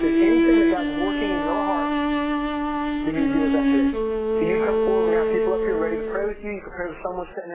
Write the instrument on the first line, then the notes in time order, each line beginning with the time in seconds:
viola
0.00 E4
0.76 D4
3.14 C#4
3.93 A3